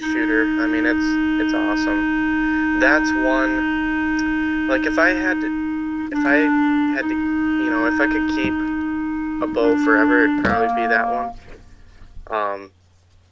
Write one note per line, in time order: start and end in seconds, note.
0.00 6.09 D#4
6.11 6.98 D4
6.98 9.59 D#4
9.59 10.46 D4
10.46 11.33 A#3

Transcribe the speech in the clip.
shooter. I mean, it's it's awesome. That's one. Like if I had to, if I had to, you know, if I could keep a bow forever, it'd probably be that one. Um.